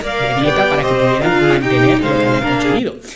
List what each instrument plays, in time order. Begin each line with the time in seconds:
0.00 cello A#3, viola A#4, violin D5 F5
0.42 cello B3, viola G4, violin G5
0.81 cello C4, violin C5 D#5
1.21 cello D4, viola F4, violin A#4 F5
1.40 violin G#4
1.61 cello D#4, viola D#4, violin G4 G5
2.01 cello G#3, violin C5 F5
2.41 cello A#3, viola D4, violin A#4
2.62 violin G#4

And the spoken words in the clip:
de dieta para que pudieran mantener lo que habían conseguido.